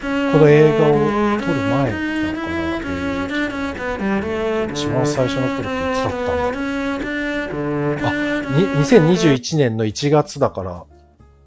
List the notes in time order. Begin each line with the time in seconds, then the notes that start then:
0.01 C#4
0.47 A3
0.93 G#3
1.39 C#4
1.89 D#4
2.35 E4
2.82 C#4
3.29 D4
3.50 C#4
3.77 B3
3.99 G3
4.22 A3
4.69 D3
5.17 C#4
5.63 C4
6.10 B3
6.53 C#4
7.02 D4
7.51 D3
7.99 D4
8.43 C#4
8.91 B3
9.14 A3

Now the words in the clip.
この映画を撮る前だから、えー、ちょっと待って、えーと、一番最初の頃っていつだったんだろう？あ、に、2021年の1月だから、